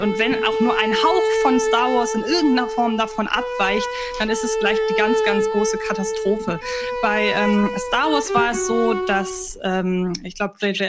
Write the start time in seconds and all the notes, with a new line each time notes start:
0.00 A4
3.33 B4
4.25 A4
6.61 B4
8.02 A4
8.27 G4
8.52 F#4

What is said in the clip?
Und wenn auch nur ein Hauch von Star Wars in irgendeiner Form davon abweicht, dann ist es gleich die ganz, ganz große Katastrophe. Bei ähm, Star Wars war es so, dass ähm, ich glaube, J.J.